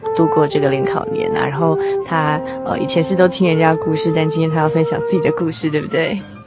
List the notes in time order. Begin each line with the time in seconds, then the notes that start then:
0.02 A4
0.49 G4
1.01 A4
1.54 G4
2.05 C4
3.41 A4
4.47 A#4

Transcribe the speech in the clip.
度过这个联考年啊，然后他呃以前是都听人家故事，但今天他要分享自己的故事，对不对？